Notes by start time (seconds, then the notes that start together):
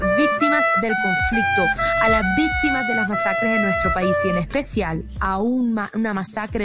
0.00 D5
0.39 E5
0.88 F#5
1.32 G5
1.77 E5
2.21 F#5
3.11 E5
4.01 D5